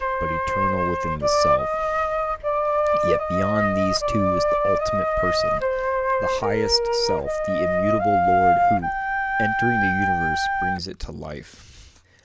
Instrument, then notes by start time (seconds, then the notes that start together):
flute
0.00 C5
1.21 D5
1.57 D#5
2.42 D5
3.18 D#5
4.00 D5
4.79 D#5
5.60 C5
6.41 A#4
7.23 D#5
7.99 F5
8.81 G5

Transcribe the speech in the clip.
but eternal within the self. Yet beyond these two is the ultimate person, the highest self, the immutable Lord who, entering the universe, brings it to life.